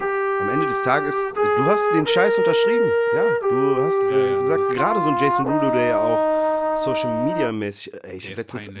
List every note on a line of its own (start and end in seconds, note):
0.00 1.34 G4
1.35 2.03 G#4
2.05 3.41 A#4
3.41 4.77 G4
4.77 5.45 F4
5.46 7.50 D#4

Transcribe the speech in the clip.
am Ende des Tages, du hast den Scheiß unterschrieben. Ja, du hast Ja, äh, ja, gesagt, gerade so ein Jason Rulo, der ja auch Social Media mäßig, ey, ich letztens peinlich.